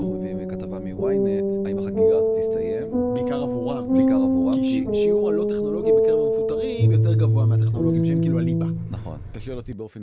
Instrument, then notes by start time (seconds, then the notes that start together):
tuba
0.00 F#3
0.99 G3
1.94 A3
2.92 B3
3.88 C4
4.85 G#3
5.82 A3
6.78 A2
7.76 E3